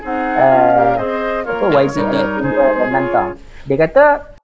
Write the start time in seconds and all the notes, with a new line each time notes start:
0.00 C4 D#4 G#4 F#5
0.47 C#4 F4 F5
0.73 G4 A#4
0.96 C4 G#4 C5 D#5
1.44 A#3 F4 A#4 C#5
1.68 G#3
1.93 G3 D#4 A#4
2.42 G#3 G#4 C5
2.86 C#3 F4 C#5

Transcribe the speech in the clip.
uh, apa, YB Alexander Nantang. Dia kata,